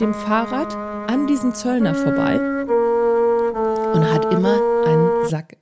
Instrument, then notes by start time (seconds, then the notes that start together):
bassoon
0.00 G#3
1.78 C#4
2.67 A#3
3.53 A3
4.42 A#3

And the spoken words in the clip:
dem Fahrrad an diesem Zöllner vorbei und hat immer einen Sack